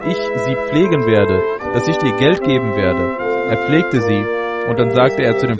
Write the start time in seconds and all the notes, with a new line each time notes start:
0.00 G#3 E4 B4 E5
0.81 A3 A4 C5
1.58 B3 D4 G4 D5
2.39 C4 E5
3.15 A3 F4 F5
3.95 A#3 D5
4.75 G3 G4 E5